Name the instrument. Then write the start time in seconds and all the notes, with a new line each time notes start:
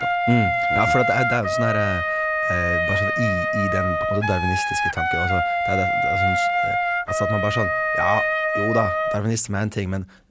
trumpet
0.00 F5
1.43 D#5
4.21 G#5
4.96 F#5
5.29 F5
7.07 D#5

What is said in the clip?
da. Mm. Ja, for det er, det er en sånn herre eh, Bare sånn i, i den på en måte darwinistiske tanken altså, det er, det, det er sånn, eh, altså at man bare sånn Ja, jo da, darwinisme er en ting, men